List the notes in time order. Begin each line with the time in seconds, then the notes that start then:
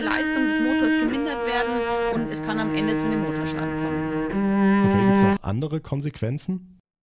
0.00 D#4
1.11 A#3
2.15 D#3
4.32 G3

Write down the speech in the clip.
Leistung des Motors gemindert werden und es kann am Ende zu einem Motorschaden kommen. Okay, gibt's noch andere Konsequenzen?